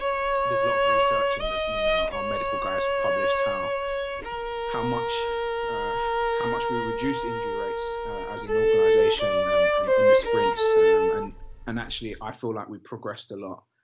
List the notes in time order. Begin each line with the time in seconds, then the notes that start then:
0.00 C#5
1.40 D#5
2.10 C#5
4.24 A#4
8.46 A4
9.19 D5
9.87 C5
10.24 A#4
10.56 A4